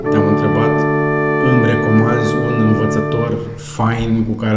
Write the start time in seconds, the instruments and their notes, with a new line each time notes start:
0.00 tuba D3, trombone A3, horn F#4, trumpet D5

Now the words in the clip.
te-am întrebat îmi recomanzi un învățător fain cu care